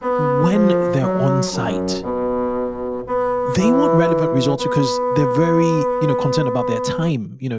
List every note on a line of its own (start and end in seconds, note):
0.01 0.52 B3
0.52 1.00 F3
1.00 1.51 F#3
1.52 2.02 F#2
2.02 3.03 B2
3.06 3.57 B3
3.57 4.57 E3
4.57 7.11 B3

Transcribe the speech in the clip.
when they're on site, they want relevant results because they're very you know concerned about their time you know